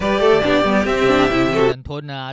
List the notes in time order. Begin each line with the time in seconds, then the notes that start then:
0.00 G3 G4 B4 D5
0.19 A3 A4
0.42 B3 D4 G4
0.63 G3 B3
0.85 C4 E5
1.08 D4
1.29 C3 E4
1.53 F#4 A4